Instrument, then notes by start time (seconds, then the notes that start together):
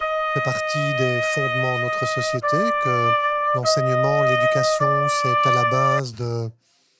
trumpet
0.00 D#5
2.42 D5
3.63 D#5
4.79 D5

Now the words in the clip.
fait partie des fondements de notre société, que l'enseignement, l'éducation, c'est à la base de